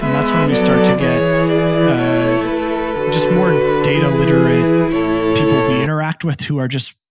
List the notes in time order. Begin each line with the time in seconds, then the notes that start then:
0.00 G#3 B3 B4 E5
0.48 F#3 A4 D5
0.97 E3 E4 G#4 C#5
1.47 D5
1.96 A3 A4 C#5
2.44 B4
2.96 D3 F#4
3.92 E3 E4 G#4
4.90 A2 A4 C#5